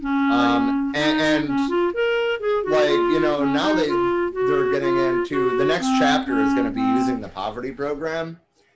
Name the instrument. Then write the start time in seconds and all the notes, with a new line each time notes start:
clarinet
0.00 C#4
0.96 D#4
1.44 C#4
1.68 F4
1.93 A#4
2.39 G#4
2.63 F#4
2.86 F4
3.35 C#4
3.59 D#4
3.86 F4
4.31 F#4
4.79 F4
5.30 F#4
5.77 C4
6.24 C#4
6.71 C4